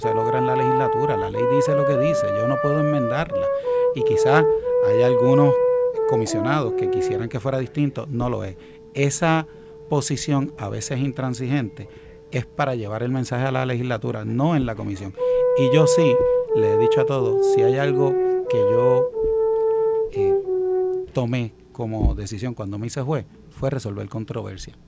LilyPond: \new Staff \with { instrumentName = "horn" } { \time 4/4 \tempo 4 = 91 a'2 b'8 cis''8 d''4~ | d''4 cis''8 b'8 a'4 b'4~ | b'4 a'8 e'8 fis'4 a'4~ | a'1~ |
a'1~ | a'2. b'4~ | b'4 a'4 g'4 fis'4 | b'4 a'4. g'8 fis'4 | }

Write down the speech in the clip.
se logra en la legislatura. La ley dice lo que dice, yo no puedo enmendarla. Y quizás hay algunos comisionados que quisieran que fuera distinto, no lo es. Esa posición a veces intransigente es para llevar el mensaje a la legislatura, no en la comisión. Y yo sí le he dicho a todos, si hay algo que yo eh, tomé como decisión cuando me hice juez, fue resolver controversia.